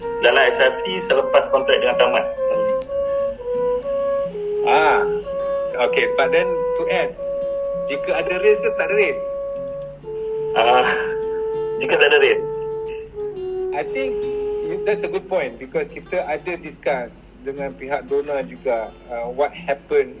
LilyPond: \new Staff \with { instrumentName = "horn" } { \time 4/4 \tempo 4 = 126 ais'2~ ais'8 c''8 cis''4~ | cis''4 c''4 cis''4 b'4 | cis''4 gis'2 cis''4 | b'2. cis''4~ |
cis''1~ | cis''4 a'2.~ | a'2.~ a'8 gis'8 | fis'4 gis'2. | }